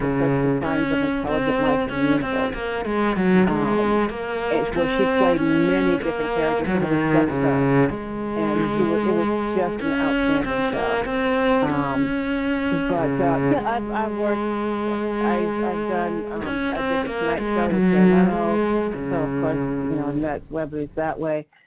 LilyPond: \new Staff \with { instrumentName = "cello" } { \time 4/4 \tempo 4 = 95 cis4 cis'4 c'4 cis'8 c'8 | ais8 gis8 fis8 gis4 ais4 c'8~ | c'8 cis'4 ais4 fis16 dis8. cis8~ | cis8 gis2. cis'8~ |
cis'8 c'8 ais8 c'4 cis'4.~ | cis'8 cis4 gis2~ gis8~ | gis2 cis'8 c'8 ais8 gis8 | fis4 gis4 cis2 | }